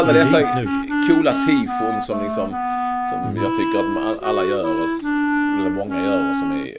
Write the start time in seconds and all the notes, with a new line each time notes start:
0.00 C#4
0.40 B3
0.62 C#4
0.87 D4
1.24 C#4
1.64 B3
2.08 A3
2.49 B3
3.34 E4
4.20 F#4
4.59 E4
5.00 D4
5.87 C#4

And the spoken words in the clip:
alla vi dessa nu? coola tifon som liksom som jag tycker att alla gör, och, eller många gör och som är,